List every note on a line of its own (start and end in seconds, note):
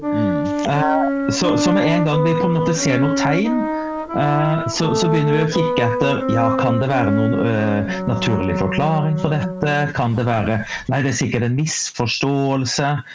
0.00 0.68 D4
0.71 1.39 C#4
1.40 2.08 D4
2.09 2.76 B3
2.76 3.42 C#4
3.42 4.07 D#4
4.07 4.75 E4
4.80 5.49 A3
5.50 6.17 B3
6.17 6.85 C4
6.86 7.53 C#4
7.53 7.86 C#3
7.86 9.90 F#3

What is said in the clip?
Mm. Uh, så, så, med en gang vi på en måte ser noe tegn, uh, så, så, begynner vi å kikke etter ja, kan det være noen naturlig forklaring på dette. Kan det være Nei, det er sikkert en misforståelse,